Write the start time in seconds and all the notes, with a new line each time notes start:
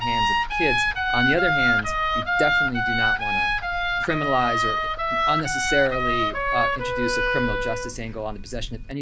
0.00 A#5
0.49 G#5
0.95 F#5
1.37 F5
1.84 D#5
2.25 F5
2.74 F#5
3.19 G#5
3.62 F5
4.08 D#5
4.97 E5
5.44 F#5
5.90 D#5
6.33 C#5
6.79 B4